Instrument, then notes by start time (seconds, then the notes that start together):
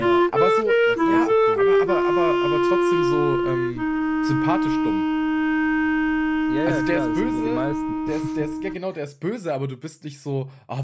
clarinet
0.00 F4
0.33 A4
0.65 A#4
0.96 E4
1.26 A4
1.56 G4
1.86 F4
3.74 D#4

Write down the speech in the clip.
Ja, aber so ist ja, so dumm. aber aber aber aber trotzdem so ähm, sympathisch dumm. Ja, ja, also der klar, ist ja böse. die meisten. Der ist, der ist, ja genau, der ist böse, aber du bist nicht so, ah,